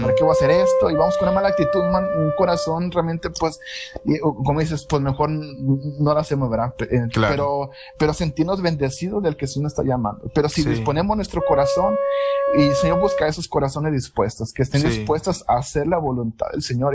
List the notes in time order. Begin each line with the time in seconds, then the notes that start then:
0.00 C5
0.91 D5
2.81 C5
11.37 C#5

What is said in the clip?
para qué voy a hacer esto y vamos con una mala actitud, un, corazón realmente pues, como dices, pues mejor no lo hacemos, ¿verdad? Eh, pero, pero sentirnos bendecidos del que Señor está llamando. Pero si disponemos nuestro corazón y Señor busca esos corazones dispuestos, que estén dispuestos a hacer la voluntad del Señor,